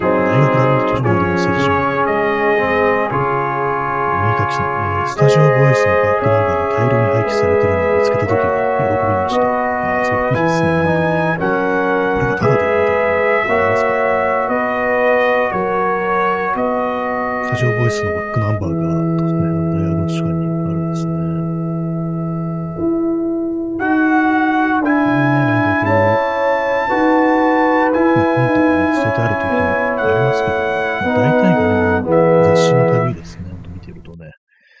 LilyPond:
<<
  \new Staff \with { instrumentName = "trumpet" } { \time 4/4 \tempo 4 = 58 gis'4 cis''4 dis''4 cis''4~ | cis''4 dis''4 e''2~ | e''4 dis''4 gis''4 fis''4 | e''2 dis''4 cis''4 |
dis''2 e''2~ | e''2. fis''4 | gis''4 a''2 gis''4~ | gis''4 fis''2 e''4 | }
  \new Staff \with { instrumentName = "horn" } { \time 4/4 dis'4 gis'2.~ | gis'4 c''4 cis''4 b'4 | cis''4 b'2 ais'4 | b'4 cis''4 b'4 ais'4 |
b'1~ | b'1~ | b'4 cis''4 b'2 | cis''2 b'8 a'8 gis'4 | }
  \new Staff \with { instrumentName = "trombone" } { \time 4/4 c'4 cis'4. c'8 f'4~ | f'4 gis'2. | fis'2 e'8 dis'8 cis'4 | gis'4 fis'2.~ |
fis'4 gis'2.~ | gis'2. fis'4 | e'2 fis'4 e'4~ | e'2 dis'4 b4 | }
  \new Staff \with { instrumentName = "tuba" } { \time 4/4 fis4 f8 cis8 gis4 cis4~ | cis4 gis4 cis'4 gis4 | ais4 b4 e4 fis4 | gis4 ais4 b4 fis4 |
b4 gis4 e2~ | e2 e'4 dis'4 | d'4 cis'4 dis'4 e'8 dis'8 | cis'8 b8 a4 b4 e4 | }
>>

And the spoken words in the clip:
大学だと図書館はどうも捨ててしまうと。ね、耳かきさん、えー、スタジオボイスのバックナンバーが大量に廃棄されてるのを見つけたときは喜びました。ああ、それいいですね。なんかね、これがタダでみたいなね、ところありますからね。スタジオボイスのバックナンバーが、ね、あの大学の図書館にあるんですね。たまにね、なんかこう、ね、本とかね、捨ててある時がありますけども、まあ、大体がね、あの、雑誌の類ですね、ほんと見てるとね。